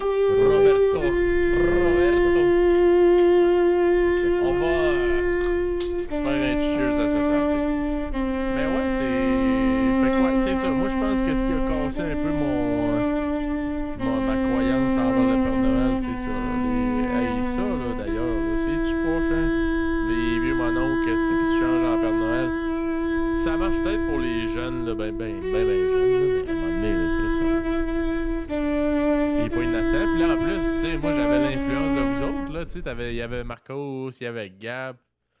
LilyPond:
\new Staff \with { instrumentName = "viola" } { \time 4/4 \tempo 4 = 59 g'4 f'2.~ | f'2 d'2 | c'2.~ c'8. d'16~ | d'4.~ d'16 c'2 b16~ |
b4.~ b16 e'2~ e'16~ | e'1~ | e'4 fis'4 e'2 | d'4 e'4. d'8 cis'4 | }